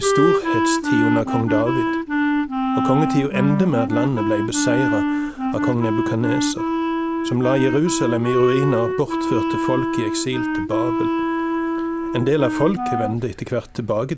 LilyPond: \new Staff \with { instrumentName = "clarinet" } { \time 4/4 \tempo 4 = 146 g'4 e'4 d'4 c'8 d'8 | e'4 d'4 c'2 | g4 c'8 d'8 e'4 d'4~ | d'4 c'8 d'8 e'4 d'4 |
e'2 dis'4 e'4 | fis'2 e'2~ | e'4 dis'4 e'2~ | e'2 dis'4 b4 | }